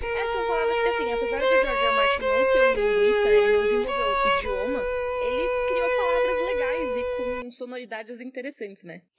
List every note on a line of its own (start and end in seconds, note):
0.01 1.39 A#4
1.39 1.64 C5
1.64 2.19 C#5
2.20 2.75 C5
2.75 3.85 G#4
3.87 4.42 C#5
4.43 7.42 B4